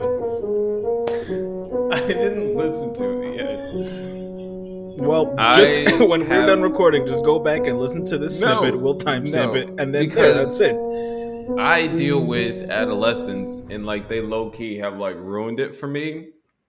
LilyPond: \new Staff \with { instrumentName = "tuba" } { \time 4/4 \tempo 4 = 141 b8 ais8 gis4 ais4 fis4 | b4 ais8 gis8 ais4 b4 | cis'8. fis2. b16~ | b16 cis'8 dis'8 b8 e'4 dis'4 cis'16~ |
cis'16 b8 ais4 b4 fis4~ fis16~ | fis1 | b4 ais2 b4 | e4 fis4 b2 | }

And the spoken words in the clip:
it. I didn't listen to it yet. Well, just when we're done recording, just go back and listen to this No, snippet. We'll timestamp no, it, and then there, that's it. I deal with adolescents and like they low key have like ruined it for me.